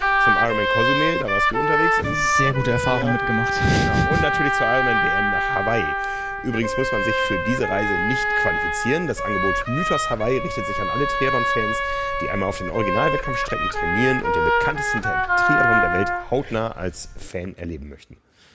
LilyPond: \new Staff \with { instrumentName = "oboe" } { \time 4/4 \tempo 4 = 118 g'4 c''4. d''8 a'4 | d''4 b'4 g'2~ | g'1~ | g'4 c''2 gis'4~ |
gis'2 cis''4 dis''4 | cis''1~ | cis''4 c''4 cis''8 dis''8 gis'4 | ais'4 gis'8 fis'8 f'2 | }